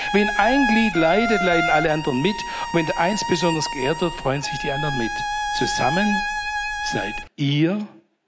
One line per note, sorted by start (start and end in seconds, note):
0.00 0.93 G#5
0.93 1.87 F5
1.88 4.42 A#5
4.42 7.23 G#5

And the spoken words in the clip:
Wenn ein Glied leidet, leiden alle anderen mit. Und wenn eins besonders geehrt wird, freuen sich die anderen mit. Zusammen seid ihr